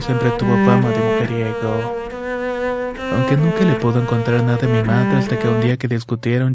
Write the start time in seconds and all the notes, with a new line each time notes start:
0.01 A#3
0.40 G3
0.82 A3
1.26 A#3
2.10 B3
2.97 C4
3.38 A3
3.80 A#3
4.63 A3
4.86 G3
5.26 A3